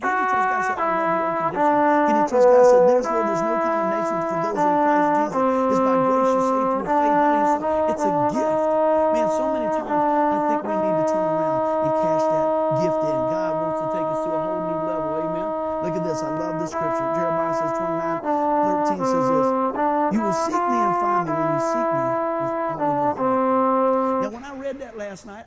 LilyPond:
\new Staff \with { instrumentName = "trombone" } { \time 4/4 \tempo 4 = 79 fis'4 e'4 d'4 b4 | e'2 d'4 c'4~ | c'4 d'4 dis'8 d'8 dis'4~ | dis'4 d'4 dis'2~ |
dis'1~ | dis'2 e'2 | d'4 c'4 d'8 e'8 f'4 | e'2 d'8 c'4. | }